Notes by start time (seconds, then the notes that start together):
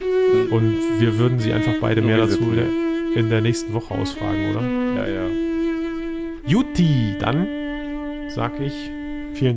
0.01 F#4
0.46 E4
1.38 D#4
1.81 E4
3.90 C#4
4.15 D#4
4.58 B3
5.04 E4
6.42 D4